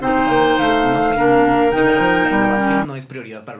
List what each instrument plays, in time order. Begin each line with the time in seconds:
0.00 bassoon C4, clarinet D#4, oboe C5, flute G5
0.29 bassoon A#3
0.58 bassoon A3, flute F5
1.15 bassoon A#3, clarinet D4, oboe A#4
1.71 bassoon D#3, clarinet D#4, flute G5
1.98 bassoon F3
2.30 bassoon G3
2.56 clarinet C#4